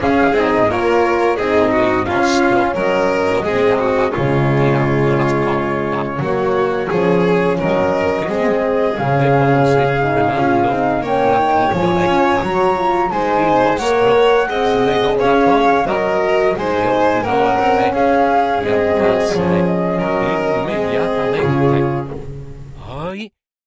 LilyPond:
<<
  \new Staff \with { instrumentName = "flute" } { \time 4/4 \tempo 4 = 87 f''8 dis''8 cis''4 dis''4 f''4 | dis''2 cis''2~ | cis''2. dis''4~ | dis''4 f''2. |
g''4 gis''4 ais''4 gis''4 | fis''2 f''4 dis''4 | gis''4 fis''4 f''4 dis''4 | cis''8 dis''2~ dis''8 cis''4 | }
  \new Staff \with { instrumentName = "violin" } { \time 4/4 gis'4 ais'4 gis'8 fis'8 f'4 | ais'4 gis'8 fis'8 f'2~ | f'4 fis'4 gis'4 ais'4 | gis'1 |
cis''2. c''4 | cis''4 dis''4 cis''4 ais'4 | c''4 ais'4 gis'2~ | gis'4 ais'4 gis'2 | }
  \new Staff \with { instrumentName = "horn" } { \time 4/4 cis'8 dis'8 f'4 dis'4 cis'4~ | cis'4 c'4 gis2~ | gis4 ais4 cis'2 | c'4 cis'4. dis'8 f'8 dis'8 |
cis'8 dis'8 f'4 fis'8 f'8 dis'4 | ais'4 gis'2 fis'4 | dis'4 cis'2 c'4 | cis'2 c'4 f'4 | }
  \new Staff \with { instrumentName = "double bass" } { \time 4/4 cis'8 c'8 ais4 c'4 cis'4 | fis4 gis4 cis2~ | cis4 fis4 f4 fis4 | gis4 cis2 cis'8 c'8 |
ais4 f8 cis'8 fis4 gis4 | ais4 c'4 cis'4 fis4 | gis4 ais8 c'8 cis'4 gis8 fis8 | f4 fis4 gis4 cis4 | }
>>